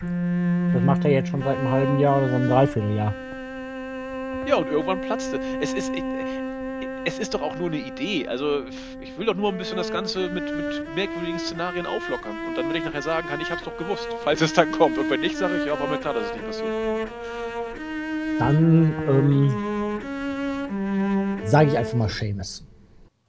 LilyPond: \new Staff \with { instrumentName = "cello" } { \time 4/4 \tempo 4 = 87 f2 c'4 d'4 | c'1~ | c'1~ | c'4.~ c'16 a4 d'4 e'16~ |
e'8. f'4 e'4 f'4 ais16~ | ais8. dis'4. d'8 c'8 ais8 a16~ | a8. ais4 dis'4~ dis'16 dis4 | gis4 cis'4 g4 a4 | }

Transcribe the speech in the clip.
das macht er jetzt schon seit einem halben Jahr oder so einem Dreivierteljahr. Ja, und irgendwann platzte. Es ist, ich, es ist doch auch nur eine Idee. Also ich will doch nur ein bisschen das Ganze mit, mit merkwürdigen Szenarien auflockern. Und dann, wenn ich nachher sagen kann, ich habe es doch gewusst, falls es dann kommt. Und wenn nicht, sage ich, ja, war mir klar, dass es nicht passiert. Dann ähm, sage ich einfach mal Seamus.